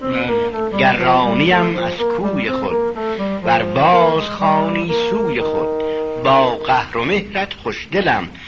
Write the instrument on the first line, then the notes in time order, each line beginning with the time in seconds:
bassoon
0.00 C4
0.27 A#3
0.51 A3
0.71 G3
0.97 F3
1.22 G3
1.49 A3
1.71 F3
1.97 A#3
2.21 G3
2.45 C4
2.68 A#3
2.95 A3
3.17 G3
3.41 F3
3.90 A#3
4.15 G#3
4.38 G3
4.87 A#3
5.37 D#3